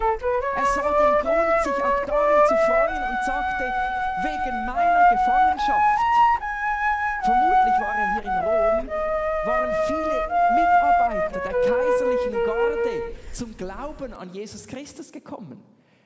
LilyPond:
\new Staff \with { instrumentName = "flute" } { \time 4/4 \tempo 4 = 146 a'8 b'8 cis''4 d''4 e''4 | cis''4 d''4 e''4 fis''4~ | fis''2.~ fis''8 f''8~ | f''8 fis''4 gis''4 ais''4 gis''8~ |
gis''4. fis''4. gis''4 | fis''8 e''4 dis''2~ dis''8~ | dis''4 f''2 dis''8 cis''8 | b'2 ais'2 | }